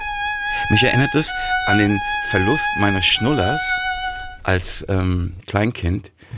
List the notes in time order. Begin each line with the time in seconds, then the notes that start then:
0.00 G#5
1.27 F#5
1.88 G#5
3.14 F#5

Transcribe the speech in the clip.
Mich erinnert es an den Verlust meines Schnullers als ähm, Kleinkind